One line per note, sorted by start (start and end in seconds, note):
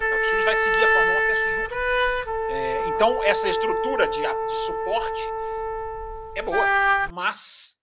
0.00 1.69 A4
1.70 2.26 B4
2.26 6.50 A4
6.50 7.07 G4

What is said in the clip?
A W Series vai seguir a Fórmula 1 até Suzuka. É, então, essa estrutura de, de suporte é boa, mas